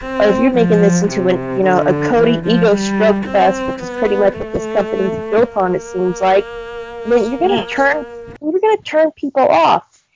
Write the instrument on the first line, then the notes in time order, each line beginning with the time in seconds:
cello
0.01 C4
0.54 F3
1.08 C3
1.61 D3
2.16 E3
2.43 F3
2.68 G3
3.26 C4
3.79 B3
4.32 A3
5.38 A#3